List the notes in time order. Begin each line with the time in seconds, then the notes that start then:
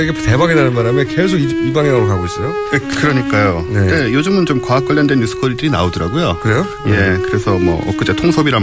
0.00 D#4
0.35 E4
0.72 F#4
1.04 D#4
1.40 E4
1.79 F#4
2.12 G#4
2.80 C#4
3.53 F#4
5.67 G#4
7.06 F#4
7.44 F4
7.76 D#4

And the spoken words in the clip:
이게 대박이 나는 바람에 계속 이, 이 방향으로 가고 있어요. 네, 그러니까요. 네. 네, 요즘은 좀 과학 관련된 뉴스거리들이 나오더라고요. 그래요? 예, 그래서 뭐 엊그제 통섭이란